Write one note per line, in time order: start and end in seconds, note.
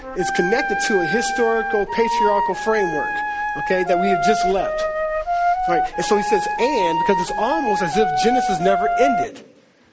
0.00 0.17 C4
0.17 1.86 G5
1.87 2.52 A#5
2.52 3.85 G#5
3.85 4.53 F5
4.56 5.23 D#5
5.25 5.53 F5
5.53 5.87 F#5
5.92 6.57 G#5
6.57 7.24 A#5
7.26 7.90 G#5
7.90 8.58 F#5
8.58 9.26 F5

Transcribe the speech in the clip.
is connected to a historical patriarchal framework okay, that we have just left. Right? And so he says, and, because it's almost as if Genesis never ended.